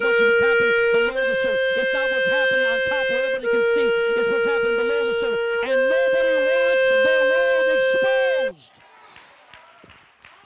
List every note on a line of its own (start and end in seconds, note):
0.00 1.12 A#4
1.14 3.40 C5
3.42 5.67 A#4
5.67 8.50 C5